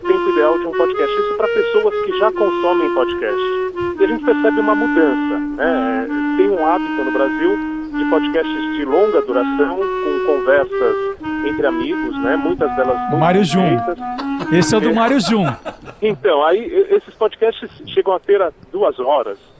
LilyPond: \new Staff \with { instrumentName = "clarinet" } { \time 4/4 \tempo 4 = 129 f'4. fis'8 gis'4 ais'4 | gis'8 fis'8 f'2 fis'4 | f'8 dis'8 d'2. | c'4 d'4 dis'2~ |
dis'4 d'4 dis'4 gis'4 | cis'4 fis'2 g'4 | dis'4 e'8 dis'8 cis'4 b4~ | b4 ais4 b8 cis'8 dis'4 | }